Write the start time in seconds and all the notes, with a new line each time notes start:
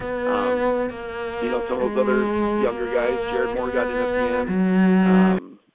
0.00 B3
0.90 A#3
1.80 G#3
2.67 A#3
3.57 B3
4.48 F#3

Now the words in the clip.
um, you know some of those other younger guys. Jared Moore got in at the end. Um,